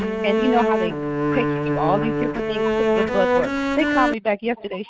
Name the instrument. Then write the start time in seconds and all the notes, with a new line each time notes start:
cello
0.00 A3
0.89 D3
2.36 A3
3.08 B3
3.44 C#4
3.80 D4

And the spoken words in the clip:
and you know how they take you through all these different things, took the blood work. They called me back yesterday.